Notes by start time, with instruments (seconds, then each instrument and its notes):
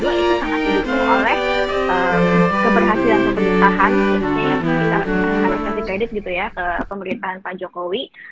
0.00 cello A#3, viola F4, violin D5, oboe A#5
0.42 cello D#4, viola D#4, violin A#4, oboe G5
0.63 viola D4
0.83 cello A3, viola C4, violin C5, oboe F5
1.26 cello B3, viola G4, violin D5, oboe G5
1.67 cello C4, oboe D#5
1.92 violin C5
2.08 cello F3, viola A4, oboe D5
2.50 cello G3, viola G4, violin B4
2.74 viola F4
2.92 cello C3, viola E4, violin G4, oboe C5
3.35 cello F#3, viola D4, violin A4, oboe D5
3.79 cello G3, violin G4, oboe B4
4.21 cello D3, violin F#4, oboe A4
4.41 viola C4
4.59 cello E3, viola B3, violin E4
4.66 oboe G4
4.81 viola A3
4.93 viola G3
5.04 cello F#3, viola A3, violin D4, oboe F#4
5.27 cello G3
5.46 cello A3, oboe E4